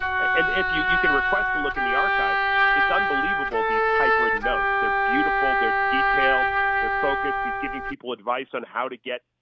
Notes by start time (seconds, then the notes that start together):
0.00 F#4
1.74 G4
3.52 A4
4.41 G4